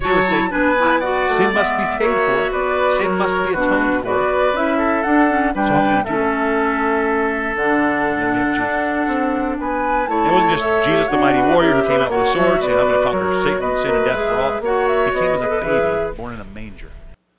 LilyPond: <<
  \new Staff \with { instrumentName = "flute" } { \time 4/4 \tempo 4 = 119 a''4 gis''4 fis''4 e''4~ | e''4 d''4 cis''4 b'4 | d''4 e''4 fis''4 g''4 | e''2. fis''4~ |
fis''2. gis''4 | a''4 e''4 fis''4 e''4 | fis''8 e''8 d''4 cis''4 dis''4 | e''4 fis''8 e''8 dis''4 e''4 | }
  \new Staff \with { instrumentName = "oboe" } { \time 4/4 cis''4 b'4 d''2 | cis''4 b'4 ais'4 fis'4 | b'4. a'4. b'4 | a'1~ |
a'2. b'4 | cis''2~ cis''8 b'8 ais'8 b'8 | cis''4 b'4 ais'4 b'4~ | b'4 cis''4. b'4. | }
  \new Staff \with { instrumentName = "clarinet" } { \time 4/4 fis'8 e'8 d'8 e'8 fis'4 b4 | fis'2. d'4 | fis'4 e'4 d'8 cis'8 d'4 | cis'2. d'4~ |
d'1 | e'4 a'8 g'8 fis'4 g'4 | fis'1 | gis'4 fis'4. gis'16 a'16 gis'4 | }
  \new Staff \with { instrumentName = "bassoon" } { \time 4/4 fis4 b4. a8 gis4 | ais4 b4 fis4 b,4 | b4 cis'4 d'4 g4 | a2. d4~ |
d4 d'4 c'4 b4 | a2 d'4 cis'8 b8 | ais8 fis8 b4 fis4 b8 ais8 | gis4 ais4 b4 e4 | }
>>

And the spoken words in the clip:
do is say, sin must be paid for, sin must be atoned for, so I'm going to do that. And then we have Jesus on the scene, right? And it wasn't just Jesus, the mighty warrior, who came out with a sword saying, I'm going to conquer Satan, sin, and death for all. He came as a baby born in a manger,